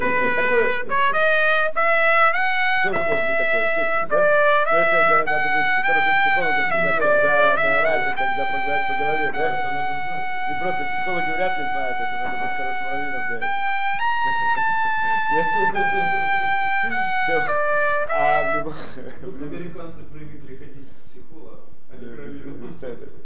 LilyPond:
\new Staff \with { instrumentName = "trumpet" } { \time 4/4 \tempo 4 = 103 b'4. cis''8 dis''4 e''4 | fis''4 e''2 d''4 | e''4 fis''4 g''4 fis''8 e''8 | d''4 e''8 fis''8 g''2 |
fis''1~ | fis''2. g''4 | ais''4 a''2 g''4~ | g''4 fis''4 d''4 e''4 | }